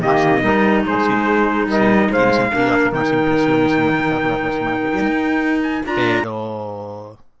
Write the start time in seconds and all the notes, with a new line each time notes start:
0.00 D#3 A#3 G4 D#5
0.41 G3 D#4 A#4
0.85 G#3 G#4 C5
1.66 G3 A#4 D#5
2.10 G#3 C5 F5
2.51 A#3 D4 A#4
2.91 D#3 D#4 G5
4.98 D#4
5.62 G#5
5.85 D4 F4 A#5